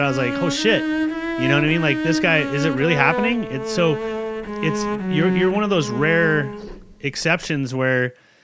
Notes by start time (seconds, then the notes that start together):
0.00 C#4
0.56 D#4
1.09 E4
1.70 D#4
2.23 C#4
2.78 B3
3.32 A3
4.45 G#3
4.99 F#3
5.56 G#3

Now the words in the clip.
I was like, oh shit, you know what I mean? Like this guy, is it really happening? It's so, it's you're you're one of those rare exceptions where